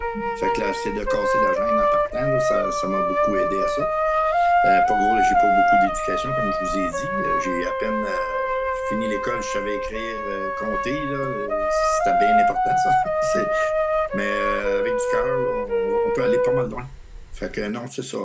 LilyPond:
\new Staff \with { instrumentName = "flute" } { \time 4/4 \tempo 4 = 115 ais'2 c''4 d''4 | dis''4 d''2~ d''16 dis''8.~ | dis''16 f''4 fis''4 f''4 dis''8.~ | dis''4~ dis''16 cis''4 c''4.~ c''16~ |
c''2. cis''4~ | cis''2 dis''4 f''4 | fis''4 dis''2 cis''4 | b'2 ais'4 b'4 | }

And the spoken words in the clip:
Mm-hmm. Fait que là, c'est de casser la gêne en partant, ça m'a beaucoup aidé à ça. Euh, pas gros, j'ai pas beaucoup d'éducation, comme je vous ai dit. Euh, j'ai à peine euh, fini l'école, je savais écrire, compter. C'était bien important, ça. Mais avec du cœur, on, peut aller pas mal loin. Fait que non, c'est ça.